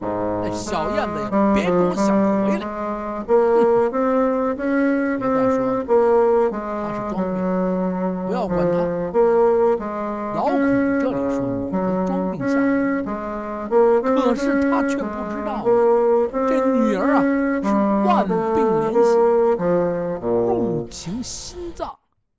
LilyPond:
\new Staff \with { instrumentName = "bassoon" } { \time 4/4 \tempo 4 = 92 gis,4 gis4 g8 f8 g4 | gis4 ais4 c'4 cis'4 | c'4 ais4 gis4 fis4~ | fis4 f4 ais4 gis4 |
cis'4 cis4 fis4 cis'4 | gis4 ais8 c'8 cis'4 gis4 | ais4 c'4 cis'4 g4 | a4 ais4 f4 ais,4 | }